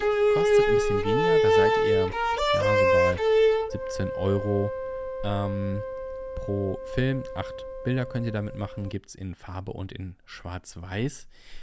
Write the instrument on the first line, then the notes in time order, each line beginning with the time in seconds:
violin
0.00 G#4
1.03 A4
2.11 A#4
2.37 D5
2.61 C5
3.17 A4
3.69 C5